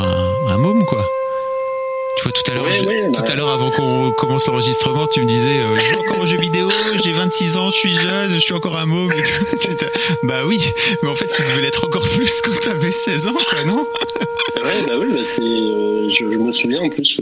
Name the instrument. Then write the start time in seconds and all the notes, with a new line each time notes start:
saxophone
0.00 C5
2.25 B4
3.38 A4
9.04 A#4